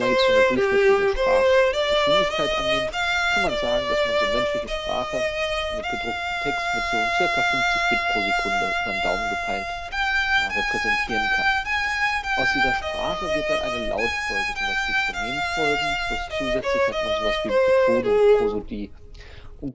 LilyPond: \new Staff \with { instrumentName = "violin" } { \time 4/4 \tempo 4 = 103 c''4 g'4 c''4 d''4 | dis''4 f''4 d''2 | dis''2 f''2~ | f''1~ |
f''4 g''4 gis''4 g''4 | gis''4 g''4 dis''2 | gis''4 g''4 f''2 | dis''8 cis''8 dis''4 c''4 gis'4 | }